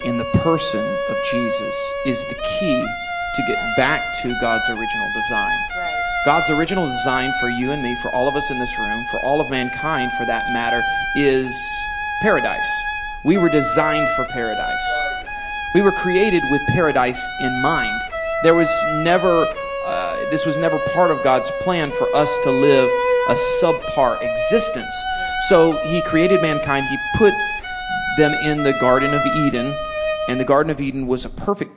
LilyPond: \new Staff \with { instrumentName = "violin" } { \time 4/4 \tempo 4 = 63 cis''2~ cis''8 dis''8 f''4~ | f''8 fis''8 gis''4 f''4 fis''4 | gis''2 g''2 | gis''2 e''4 fis''4 |
gis''2 fis''4 e''4 | dis''8 cis''2~ cis''8 b'4~ | b'4 dis''4 fis''4 dis''4 | gis''4 fis''4 e''4 dis''4 | }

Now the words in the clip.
in the person of Jesus is the key to get yes. back to God's original design. Right. God's original design for you and me, for all of us in this room, for all of mankind for that matter, is paradise. We were designed for paradise. Right. We were created with paradise in mind. There was never, uh, this was never part of God's plan for us to live a subpar existence. Yeah. So He created mankind, He put them in the Garden of Eden, and the Garden of Eden was a perfect